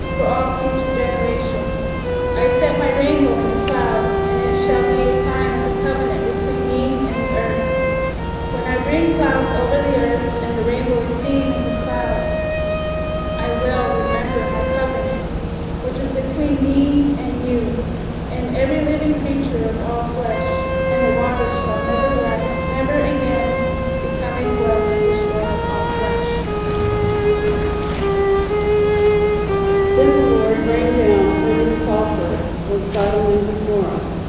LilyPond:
\new Staff \with { instrumentName = "violin" } { \time 4/4 \tempo 4 = 59 c''2 b'4 g'4~ | g'2. c''4 | ais'2. dis''4~ | dis''4. cis''8 c''4 ais'4~ |
ais'1 | c''4 cis''4 c''2 | gis'4 ais'4 gis'4. g'8 | gis'4 g'4 dis'2 | }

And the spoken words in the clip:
for all future generations. I set my rainbow in the cloud, and it shall be a sign of the covenant between me and the earth. When I bring clouds over the earth, and the rainbow is seen in the clouds, I will remember my covenant, which is between me and every living creature of all flesh, and the waters shall never let, never again become a flood to destroy all flesh. Then the Lord rained down burning sulfur on Sodom and Gomorrah,